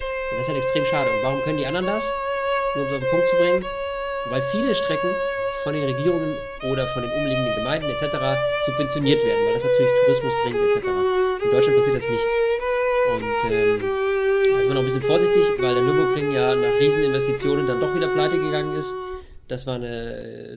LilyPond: \new Staff \with { instrumentName = "violin" } { \time 4/4 \tempo 4 = 100 c''2. cis''4~ | cis''4 c''4 cis''2~ | cis''2. dis''4~ | dis''4 d''2 ais'4 |
b'4 ais'8 gis'8 fis'4 gis'4 | ais'4 b'4 ais'8 gis'8 g'4~ | g'4 gis'4 fis'4 gis'4~ | gis'4 fis'2. | }